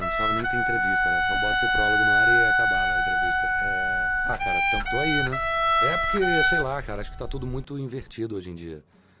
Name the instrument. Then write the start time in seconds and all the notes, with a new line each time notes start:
oboe
0.00 E5
0.43 F#5
4.39 G5
4.85 F#5
5.31 E5
6.20 F#5